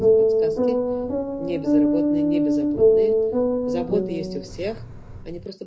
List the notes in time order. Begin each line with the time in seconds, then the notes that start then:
0.00 A3
0.56 B3
1.09 C#4
1.64 D4
2.77 A3
3.32 B3
3.89 F#3